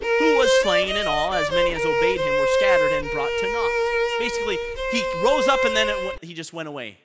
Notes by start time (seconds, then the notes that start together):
0.02 A#4
0.42 C5
0.63 D5
0.87 D#5
1.32 D5
1.50 C5
1.75 A#4
2.16 C5
3.02 A#4
4.76 C5